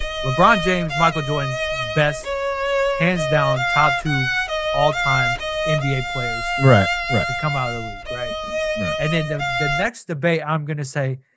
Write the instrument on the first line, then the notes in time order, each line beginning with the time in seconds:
violin
0.00 D#5
0.89 F5
1.11 D#5
2.24 C#5
3.15 D#5
3.56 F5
4.05 F#5
4.48 D#5
4.92 F5
5.39 D#5
5.80 F5
8.05 D#5
9.38 F5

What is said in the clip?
LeBron James, Michael Jordan, best, hands down, top two all time NBA players Right. Right. to come out of the league, right? Right. And then the the next debate I'm going to say